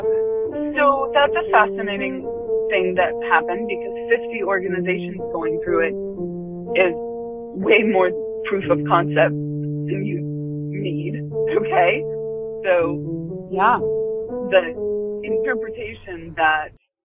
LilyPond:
\new Staff \with { instrumentName = "tuba" } { \time 4/4 \tempo 4 = 122 a4 d'8 c'8 ais8 a8 g4 | c'8 ais8 a4 ais2~ | ais4. f4 ais8 a8 g8~ | g8 f4 ais2 a8~ |
a4. d2~ d8~ | d2. a4~ | a2 d8 e8 fis8 g8 | a4 b4 gis4 a4 | }